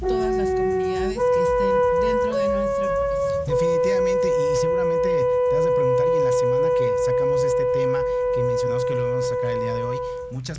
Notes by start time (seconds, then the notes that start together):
0.02 F#4
1.15 B4
2.31 C#5
3.48 B4